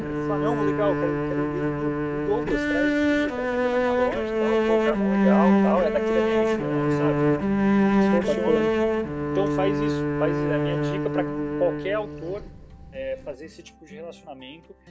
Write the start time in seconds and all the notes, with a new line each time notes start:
0.00 D3
2.50 D4
3.28 B3
4.14 A3
4.93 G3
5.80 A3
6.58 D3
7.39 G3
8.22 A3
9.04 D3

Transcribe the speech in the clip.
Ele vai falar: Não, legal, eu quero, quero o livro do, do, Douglas, traz aqui, eu quero vender na minha loja e tal. Pô, o cara é mó legal tal, é daqui da minha região, sabe? Isso Pô, funciona. Bacana. Então faz isso, faz isso. É a minha dica para qualquer autor é, fazer esse tipo de relacionamento,